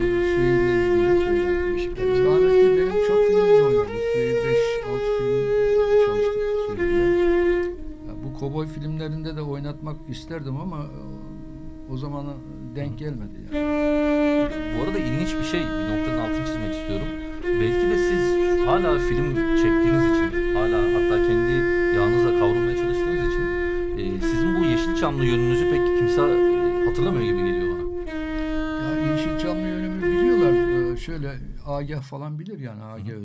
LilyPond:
\new Staff \with { instrumentName = "viola" } { \time 4/4 \tempo 4 = 62 f'2 fis'4 gis'4 | ais'4 gis'2 f'4 | dis'1~ | dis'2 d'4 dis'4~ |
dis'2 f'2 | e'4 f'2.~ | f'4 e'4 f'2~ | f'4 dis'2 f'4 | }